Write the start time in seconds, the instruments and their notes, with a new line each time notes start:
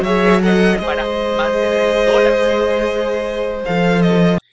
0.00 cello F#3, viola G#4, violin C#5 E5
0.40 viola A4, violin D#5 F#5
0.77 cello G#3, viola G#4, violin C5 D#5
3.65 cello F3, viola A4, violin F5
4.01 violin D#5